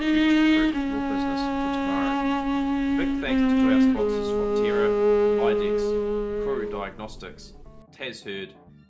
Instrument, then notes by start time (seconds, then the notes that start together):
viola
0.00 D#4
0.73 C#4
3.27 C4
3.95 G#3